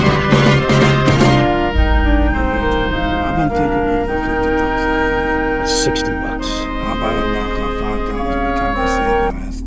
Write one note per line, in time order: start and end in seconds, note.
0.00 0.58 G3
0.00 1.14 G4
0.00 0.58 B4
0.00 0.59 D5
0.58 1.16 C4
0.58 1.13 C5
0.58 1.15 D#5
1.13 1.72 F4
1.13 2.30 A#4
1.13 1.73 F5
1.20 1.73 D4
1.73 2.02 D#4
1.73 3.49 D#4
1.73 2.92 G5
2.04 2.33 D4
2.33 2.60 C4
2.33 3.49 C5
2.60 2.89 A#3
2.90 3.48 G#3
2.90 4.06 F5
3.48 4.06 A#3
3.48 4.06 D4
3.48 6.38 A#4
4.06 6.40 D#3
4.06 6.97 D#4
4.06 6.38 G5
6.38 8.15 G#3
6.38 8.13 C5
6.38 8.13 D#5
7.00 8.74 G#4
8.15 8.72 C#4
8.15 9.30 C#5
8.15 8.74 F5
8.72 9.01 C4
8.72 9.30 A#4
8.72 9.30 G5
9.03 9.30 A#3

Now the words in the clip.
Hey Vic, I've been thinking about that 50 bucks. That's 60 bucks. How about I knock off five dollars every time I save your ass?